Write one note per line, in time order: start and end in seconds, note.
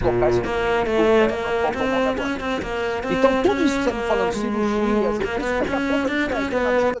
0.01 0.44 A#2
0.44 0.86 A#3
0.86 1.29 A3
1.29 1.73 A#3
1.74 2.17 C4
2.18 2.40 C#4
2.40 2.61 C4
2.61 3.03 A#3
3.03 3.46 C4
3.47 3.89 C#4
3.89 4.33 A#3
4.33 5.20 G#3
5.24 5.40 A#3
5.40 5.62 B3
5.67 6.08 C#4
6.08 6.29 D4
6.32 6.51 C#4
6.51 6.94 B3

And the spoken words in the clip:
locais que eu não me lembro é, qual que é o nome agora. Então, tudo isso que você está me falando, cirurgias, isso daqui a pouco a gente vai ver. Na década